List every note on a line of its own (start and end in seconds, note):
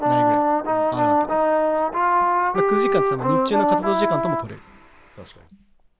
0.00 0.64 D4
0.65 0.95 D#4
0.95 1.27 D4
1.28 1.92 D#4
1.93 2.54 F4
2.54 3.18 G4
3.22 3.50 C4
3.50 3.82 D4
3.82 4.45 E4